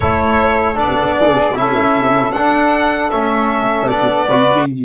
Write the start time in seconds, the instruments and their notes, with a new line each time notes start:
0.00 double bass A3, trombone E4, saxophone A4, violin C#5
0.74 double bass B3, trombone D4, violin D5
1.15 saxophone G#4
1.54 double bass C#4, trombone E4, saxophone A4, violin E5
2.32 double bass D4, trombone D4, violin F#5
3.10 double bass A3, trombone C#4, violin E5
3.87 double bass B3, trombone D4, violin D5
4.25 trombone F#4, saxophone B4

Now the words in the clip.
это стоящее дело, сюда можно ходить. И, кстати, по легенде